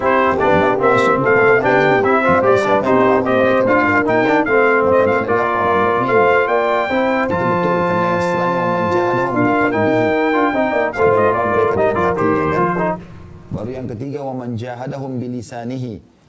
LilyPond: <<
  \new Staff \with { instrumentName = "trumpet" } { \time 4/4 \tempo 4 = 148 c''4 d''4 e''4 f''4 | g''4 e''4 d''4 c''4 | dis''4 f''4 g''4 f''4 | dis''8 f''8 d''2 f''4 |
g''2 a''2~ | a''2. f''4 | g''2. f''8 dis''8 | d''4 dis''8 d''8 c''2 | }
  \new Staff \with { instrumentName = "horn" } { \time 4/4 g'2. a'4 | g'4. c''4 b'8 g'4 | c''4. ais'4. c''4~ | c''4 ais'2 c''4 |
d''4 c''2.~ | c''2. ais'4~ | ais'2 dis''8 d''8 c''4 | ais'2.~ ais'8 a'8 | }
  \new Staff \with { instrumentName = "trombone" } { \time 4/4 e'4 d'4 c'2 | d'4 e'8 f'8 g'8 d'8 dis'4 | g'4 f'4 dis'8 d'8 c'4~ | c'4 f'2.~ |
f'4 e'4 f'2~ | f'1 | dis'4. f'8 dis'4 f'4~ | f'4 dis'8 f'8 g'4 f'8 dis'8 | }
  \new Staff \with { instrumentName = "tuba" } { \time 4/4 c'4 b4 ais4 a4 | b4 c'4 g4 c'4~ | c'4 d'4 dis'4 a4~ | a4 ais2 a4 |
ais4 c'4 f2~ | f2 f'4 d'4 | dis'4. d'8 c'8 ais8 a4 | ais8 a8 g8 f8 dis4 f4 | }
>>